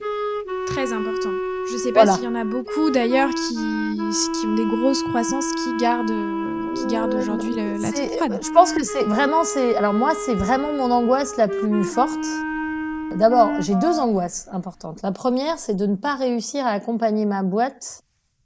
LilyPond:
\new Staff \with { instrumentName = "clarinet" } { \time 4/4 \tempo 4 = 136 gis'4 fis'2.~ | fis'2 gis'8. fis'16 e'4 | dis'4 e'2.~ | e'1~ |
e'2. dis'4 | gis'1~ | gis'2 g'8 f'8 dis'4~ | dis'2 d'4 ais4 | }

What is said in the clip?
Très important. Je sais pas Voilà. s'il y en a beaucoup d'ailleurs qui, qui ont des grosses croissances qui gardent, euh, qui gardent Ouais, aujourd'hui la tête froide. Je pense que c'est vraiment, c'est. Alors moi, c'est vraiment mon angoisse la plus forte. D'abord, j'ai deux angoisses importantes. La première, c'est de ne pas réussir à accompagner ma boîte